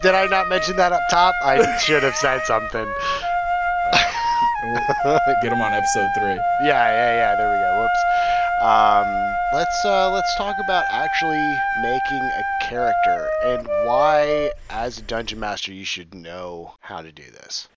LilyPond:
\new Staff \with { instrumentName = "flute" } { \time 4/4 \tempo 4 = 132 dis''2 f''2 | dis''2 cis''4 f''4~ | f''4 ais''4 gis''4 f''4 | g''2 f''2~ |
f''1~ | f''2. g''4~ | g''1 | f''4 dis''4 d''2 | }